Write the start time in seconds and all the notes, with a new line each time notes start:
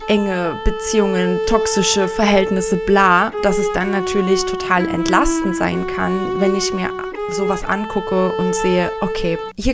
0.00 A4
3.32 G#4
3.82 F#4
4.77 E4
5.71 F#4
7.15 G#4
7.64 A4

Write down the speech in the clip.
enge Beziehungen, toxische Verhältnisse, bla, dass es dann natürlich total entlastend sein kann, wenn ich mir sowas angucke und sehe, okay, hier